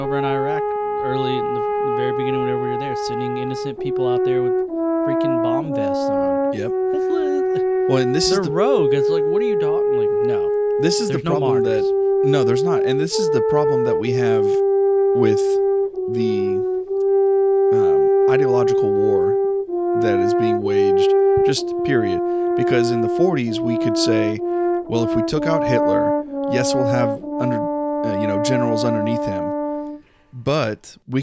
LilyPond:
\new Staff \with { instrumentName = "horn" } { \time 4/4 \tempo 4 = 64 gis'1 | fis'4 e'4 cis'4 fis'4~ | fis'4 gis'2. | g'2 a'4 g'4~ |
g'4 fis'4 g'2~ | g'4 f'4 g'4 f'4~ | f'4 e'4 f'8 e'8 d'4 | cis'4 d'2. | }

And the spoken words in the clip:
over in Iraq early in the, in the very beginning, whenever we were there, sending innocent people out there with freaking bomb vests on. Yep. That's li- Well, and this they're is the, rogue. It's like, what are you talking? Like, no. this is the there's no problem that no, there's not. And this is the problem that we have with the um, ideological war that is being waged, just period. Because in the 40s, we could say, well, if we took out Hitler, yes, we'll have under, uh, you know, generals underneath him, but we